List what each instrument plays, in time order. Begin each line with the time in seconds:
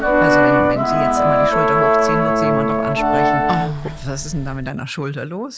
0.00 bassoon B3, oboe F#4, flute D5
0.06 clarinet D4
0.74 bassoon G#3, clarinet B3, oboe E4, flute E5
1.15 flute D5
1.49 clarinet A3, bassoon A3, flute C#5
2.23 bassoon A2
2.95 bassoon D3, oboe A4, flute F#5